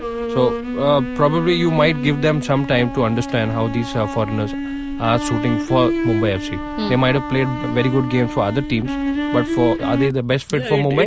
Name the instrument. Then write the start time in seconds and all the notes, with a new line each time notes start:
viola
0.00 A#3
0.63 B3
2.53 C#4
5.03 D4
5.68 E4
6.34 D4
8.85 C#4
9.15 D4
9.47 E4
9.80 C#4